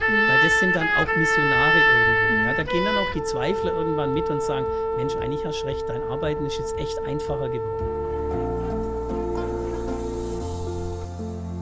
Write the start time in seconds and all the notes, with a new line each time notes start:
0.00 A4
0.79 G#4
1.06 A4
2.67 B4
3.15 A4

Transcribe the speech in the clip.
Mhm. Weil das sind dann auch Missionare irgendwo. Mhm. Ja, da gehen dann auch die Zweifler irgendwann mit und sagen, Mensch, eigentlich hast du recht, dein Arbeiten ist jetzt echt einfacher geworden.